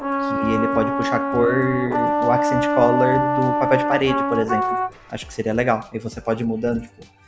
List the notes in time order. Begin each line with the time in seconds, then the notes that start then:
0.00 C#4
1.92 D4
4.03 C#4
4.48 F#4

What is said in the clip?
Que ele pode puxar a cor, o accent color do papel de parede, por exemplo. Acho que seria legal. E você pode ir mudando, tipo,